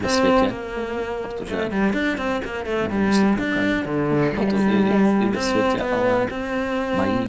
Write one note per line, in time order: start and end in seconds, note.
0.03 0.49 C4
0.49 1.46 A#3
1.49 1.71 A3
1.71 1.93 G3
1.93 2.17 D4
2.17 2.41 C4
2.44 2.65 A#3
2.65 2.89 A3
2.89 3.38 G3
3.38 3.85 D4
3.85 4.33 D3
4.36 5.33 G3
5.34 5.78 C4
5.78 6.27 B3
6.30 7.26 C4